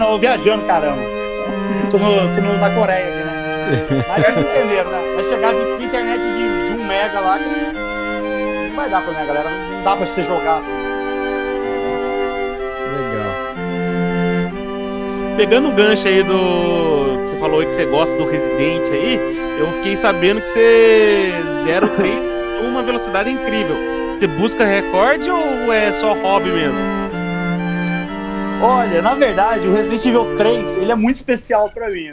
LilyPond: <<
  \new Staff \with { instrumentName = "violin" } { \time 4/4 \tempo 4 = 62 dis''2 f''4 g''4 | f''4 dis''4 f''4 g''4 | f''8 g''16 gis''16 g''4 f''4 g''4 | f''4 e''4 f''4 d''4~ |
d''2 c''2 | g''4 a''2 g''4~ | g''4 a''4 f''4 e''4 | f''8 g''8 e''2 d''4 | }
  \new Staff \with { instrumentName = "violin" } { \time 4/4 c''2~ c''8 d''8 dis''4 | d''4 c''4 ais'2 | c''4 ais'4. gis'8 g'4~ | g'2 a'4 g'4~ |
g'1 | c''2 d''2 | c''8 ais'8 a'2.~ | a'4 ais'4 a'2 | }
  \new Staff \with { instrumentName = "viola" } { \time 4/4 dis'4 gis'2 ais'4~ | ais'8 gis'8 g'4 f'4 dis'8 d'8 | dis'2 d'2~ | d'4 c'2 b4~ |
b2 e'2~ | e'4 f'2. | e'2 d'4 cis'4 | d'2~ d'8 cis'8 f'4 | }
  \new Staff \with { instrumentName = "cello" } { \time 4/4 gis4. g8 f4 dis4 | ais4 c'4 d'4 dis'4 | gis4 ais2 b4~ | b4 c'4 f4 g4~ |
g2 c2 | c'4 f'8 e'8 d'8 c'8 ais4 | c'4 cis'4 d'4 a8 g8 | f4 g4 a4 d4 | }
>>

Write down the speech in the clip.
não, eu viajando, caramba. tô no, tô no, na Coreia aqui, né? Mas vocês entenderam, né? Vai chegar de, de internet de, de 1 mega lá que não. Não vai dar pra, né, galera? Não dá pra você jogar assim, bem. Entendeu? Legal. Pegando o gancho aí do. que você falou aí que você gosta do Resident aí, eu fiquei sabendo que você 03 uma velocidade incrível. Você busca recorde ou é só hobby mesmo? Olha, na verdade, o Resident Evil 3, ele é muito especial para mim,